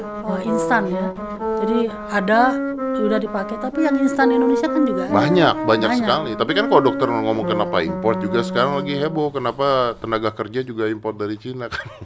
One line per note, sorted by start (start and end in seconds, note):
0.00 0.23 G#3
0.26 0.44 F#3
0.44 0.90 E3
0.90 1.13 F#3
1.16 1.38 G#3
1.38 1.84 A3
1.86 2.31 G#3
2.31 2.76 C#4
2.76 3.22 C4
3.23 3.70 G#3
3.71 4.17 C#4
4.18 4.63 A#3
4.63 5.07 C4
5.07 5.53 D4
5.53 5.99 D#4
5.99 6.45 G#3
6.45 7.37 C#4
7.40 7.85 F3
7.85 9.23 F#3